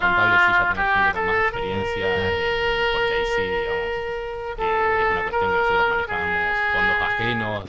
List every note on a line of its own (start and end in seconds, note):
0.00 0.74 F4
0.76 1.14 G4
1.14 1.52 A4
1.52 4.55 A#4
4.58 5.31 A4
5.31 6.07 A#4
6.07 7.59 G#4